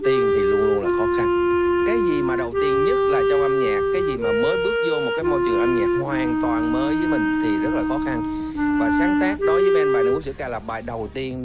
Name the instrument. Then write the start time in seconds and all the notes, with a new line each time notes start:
clarinet
0.00 G4
0.81 F4
2.52 G4
4.18 A#4
5.21 F4
6.05 D#4
8.53 D4
9.37 G4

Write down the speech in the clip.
tiên thì luôn luôn là khó khăn cái gì mà đầu tiên nhất là trong âm nhạc cái gì mà mới bước vô một cái môi trường âm nhạc hoàn toàn mới với mình thì rất là khó khăn. Và sáng tác đối với band bài Nam quốc sử ca là bài đầu tiên